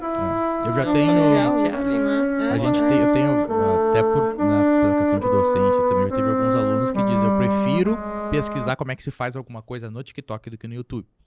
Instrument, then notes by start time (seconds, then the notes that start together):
bassoon
0.00 E4
0.84 D4
1.71 C#4
2.62 D4
3.48 A3
4.37 D4
5.20 B3
6.09 C4
6.94 G3
7.84 G#3